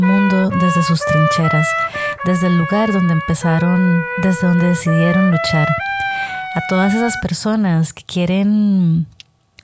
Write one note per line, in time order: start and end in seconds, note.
0.01 0.49 B4
0.50 0.98 C#5
1.00 1.42 D5
1.42 1.90 E5
1.93 2.17 D5
2.18 3.39 C#5
3.41 4.85 B4
4.85 5.31 D5
5.31 5.79 E5
5.79 6.27 G5
6.27 7.24 F#5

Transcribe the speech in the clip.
mundo desde sus trincheras, desde el lugar donde empezaron, desde donde decidieron luchar. A todas esas personas que quieren